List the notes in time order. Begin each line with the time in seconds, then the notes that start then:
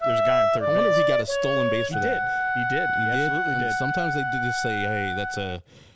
0.00 E5
0.60 D5
1.27 C#5
1.91 F#5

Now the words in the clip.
there's a guy in third I base. wonder if he got a stolen base for did. that. He did. He, did? He absolutely And did. Sometimes they did just say, "Hey, that's a."